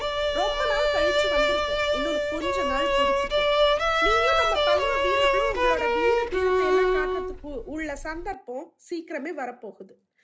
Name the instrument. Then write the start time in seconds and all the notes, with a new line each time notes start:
violin
0.00 D5
2.41 C#5
3.30 D5
3.79 E5
4.54 D5
4.78 C#5
5.55 B4
5.76 A#4
6.33 F#4